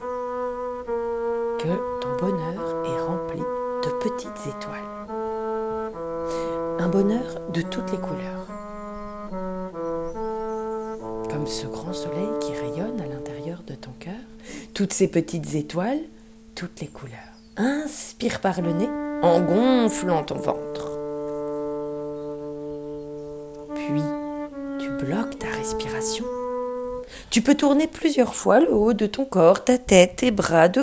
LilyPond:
\new Staff \with { instrumentName = "bassoon" } { \time 4/4 \tempo 4 = 71 b4 ais4 b4 e4 | b4 gis4 a4 e4~ | e4 fis4 gis4 fis8 e8 | a4 a,4 d2 |
a1~ | a2 d'2 | d1 | d'4 cis'4 a4 b4 | }